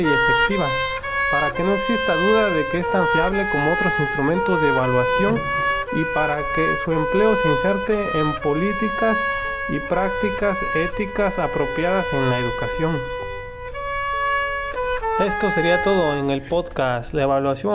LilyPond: \new Staff \with { instrumentName = "oboe" } { \time 4/4 \tempo 4 = 118 ais'4 c''4 cis''4 c''4~ | c''4. ais'4 gis'4.~ | gis'8 ais'4 b'4 cis''4 b'8~ | b'8 cis''4 b'2 dis''8~ |
dis''8 cis''2. b'8~ | b'8 cis''4 b'2~ b'8~ | b'2. cis''4~ | cis''4 b'8 a'8 gis'2 | }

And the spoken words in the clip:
y efectiva, para que no exista duda de que es tan fiable como otros instrumentos de evaluación y para que su empleo se inserte en políticas y prácticas éticas apropiadas en la educación. Esto sería todo en el podcast, la evaluación